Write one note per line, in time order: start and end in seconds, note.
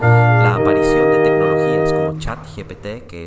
0.00 0.55 A#2
0.00 0.54 D4
0.00 0.27 A#4
0.00 0.54 F5
0.28 0.55 G#4
0.54 2.16 D#3
0.54 2.15 A#3
0.54 2.16 G4
0.54 2.15 D#5